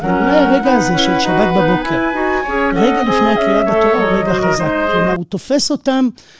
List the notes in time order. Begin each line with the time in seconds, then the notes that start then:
0.00 F#3 C#4 A#4 F#5
0.61 B3 D#4 B4
0.91 C#4 E4
1.22 D#4 F#4
1.54 B3 D#4
1.80 E4 G#5
2.13 D#4 F#4
2.42 C#4 G#4 C#5
2.73 A4 D#5 F#5
3.04 C4 G#4 G#5
3.35 C#4 E5
3.65 A3 A4 C#5
3.94 F#3 D#5
4.25 F#4 C5
4.41 A#4
4.56 G#3 D#4 C5
4.88 G#4
5.02 F#4